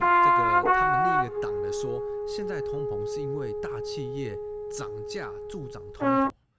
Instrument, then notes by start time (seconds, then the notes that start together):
trombone
0.00 F4
0.66 F#4
1.26 G#4
6.00 C#4